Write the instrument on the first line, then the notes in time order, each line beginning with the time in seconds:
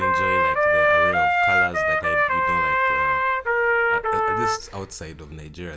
trumpet
0.00 C5
0.55 D5
1.12 F5
1.73 D#5
2.03 D5
2.29 C5
3.45 A#4
4.04 A4